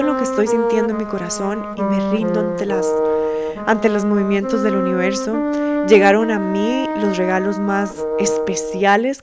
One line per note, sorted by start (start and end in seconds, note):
0.00 0.44 C4
0.45 0.89 A#3
0.89 1.76 G#3
1.76 2.19 G3
2.19 2.63 F3
2.67 3.54 D#3
3.54 4.40 G#3
4.40 5.29 C4
5.31 6.16 D4
6.16 7.93 D#4
7.95 8.82 D#3